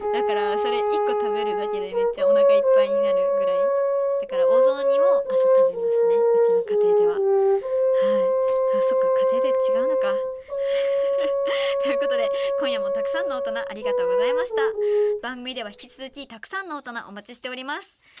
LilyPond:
\new Staff \with { instrumentName = "horn" } { \time 4/4 \tempo 4 = 126 gis'1 | ais'8 cis''4 c''8 cis''2~ | cis''4 c''4 cis''4 c''4 | ais'2 gis'4 g'4 |
c''1~ | c''2 cis''2~ | cis''1~ | cis''4 b'4. a'8 gis'4 | }